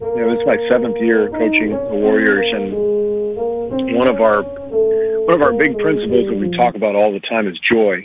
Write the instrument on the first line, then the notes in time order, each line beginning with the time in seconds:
tuba
0.00 A#3
1.31 D#4
1.70 C#4
2.02 C4
2.36 A#3
2.71 G#3
3.36 A#3
3.70 C4
4.03 C#4
4.71 A3
5.41 A#3
5.73 G#3
6.09 G3
6.40 F3